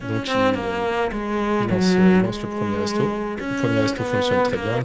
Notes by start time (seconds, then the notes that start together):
0.01 C#4
0.27 C4
0.54 A#3
1.12 G#3
1.70 F#3
2.25 G#3
3.39 C#4
3.96 B3
4.54 A#3